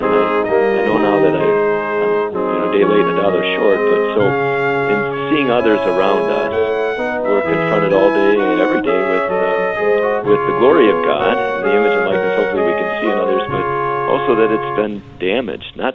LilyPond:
<<
  \new Staff \with { instrumentName = "trumpet" } { \time 4/4 \tempo 4 = 129 gis'4 dis''2 c''4~ | c''4 gis'4 cis''4 dis''4~ | dis''4 f''2 cis''4 | gis''2 fis''4. e''8~ |
e''4 gis''4 fis''4 e''4 | dis''2 cis''2 | fis''4 f''4 fis''4 dis''4~ | dis''8 cis''2.~ cis''8 | }
  \new Staff \with { instrumentName = "horn" } { \time 4/4 dis'4. f'8 g'4 gis'4~ | gis'4 dis'4 gis'4 ais'4 | gis'1 | cis''2. b'4~ |
b'2 c''4 cis''4~ | cis''4 c''4 gis'2 | cis''1 | c''4 gis'2. | }
  \new Staff \with { instrumentName = "trombone" } { \time 4/4 c'4 ais4 dis'2~ | dis'4 c'4 cis'2 | c'4 cis'2. | e'2. dis'4 |
gis'4 e'4 fis'4 gis'4 | a'4 gis'8 fis'8 f'2 | fis'4 gis'4 ais'4 gis'4 | fis'4 f'2. | }
  \new Staff \with { instrumentName = "tuba" } { \time 4/4 gis4 g4 dis4 gis4~ | gis4 fis4 f4 fis4 | gis4 cis2. | cis'4 gis4 a4 b4 |
e4 e'4 dis'4 cis'4 | fis4 gis4 cis4 cis'16 b8. | ais4 gis4 fis4 gis4~ | gis4 cis2. | }
>>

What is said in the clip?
and I I know now that I I'm you know a day late and a dollar short. But so in seeing others around us, we're confronted all day, every day with um, with the glory of God, the image and likeness. Hopefully, we can see in others, but also that it's been damaged, not